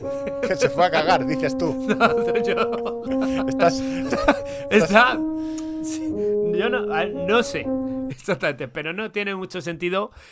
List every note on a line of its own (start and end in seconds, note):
0.01 1.03 C#4
1.05 2.03 C4
2.03 3.05 A#3
3.05 4.06 C4
4.06 5.08 C#4
5.08 6.10 D#4
6.12 7.12 G#3
7.12 7.63 C#4
7.64 8.11 C4